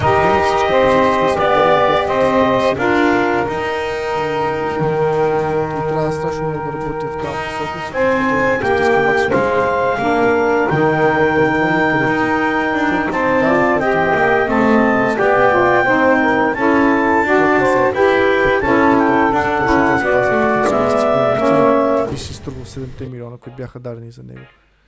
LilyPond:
<<
  \new Staff \with { instrumentName = "clarinet" } { \time 4/4 \tempo 4 = 87 dis''2 d''4 dis''4 | f''4 g''2.~ | g''2.~ g''8 gis''8~ | gis''8 g''4 f''2 g''8~ |
g''2. a''4 | g''4 a''4 g''2 | a''2 g''4 a''8 g''8 | fis''2 e''2 | }
  \new Staff \with { instrumentName = "saxophone" } { \time 4/4 ais'4 c''4 d''4 c''4 | ais'1~ | ais'2.~ ais'8 c''8~ | c''8 g'4 c''4 ais'4.~ |
ais'2. c''8 d''8 | dis''2 d''4 c''8 ais'8 | a'4 d''8 c''8 b'4 a'4~ | a'4 d''2 cis''4 | }
  \new Staff \with { instrumentName = "saxophone" } { \time 4/4 g'1 | f'4 dis'2.~ | dis'1~ | dis'2~ dis'8 d'4 dis'8~ |
dis'2.~ dis'8 f'8 | g'4 c'4 g'8 f'8 dis'4 | e'4 fis'4 g'4 e'4 | d'8 e'8 fis'4 b4 cis'4 | }
  \new Staff \with { instrumentName = "double bass" } { \time 4/4 dis'4 c'4 b4 c'4 | d'4 dis'2 dis4~ | dis2~ dis8 dis'4 c'8~ | c'8 ais4 gis4 ais4 dis8~ |
dis4. dis'4 d'8 c'4~ | c'8 ais8 a4 b4 c'4 | cis'4 d'4 e'4 cis'4 | d'8 cis'8 b8 a8 gis4 ais4 | }
>>